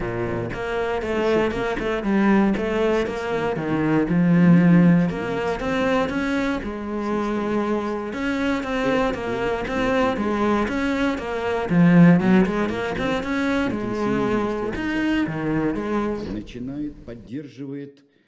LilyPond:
\new Staff \with { instrumentName = "cello" } { \time 4/4 \tempo 4 = 118 ais,4 ais4 a4 ais8 a8 | g4 a4 ais4 dis4 | f2 ais4 c'4 | cis'4 gis2. |
cis'4 c'4 ais4 c'4 | gis4 cis'4 ais4 f4 | fis8 gis8 ais8 c'8 cis'4 gis4~ | gis4 dis'4 dis4 gis4 | }